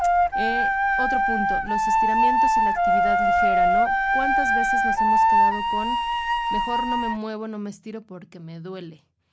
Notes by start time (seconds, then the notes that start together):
0.00 F5
0.31 G5
1.67 A5
2.75 F5
3.85 G5
4.96 A5
5.50 A#5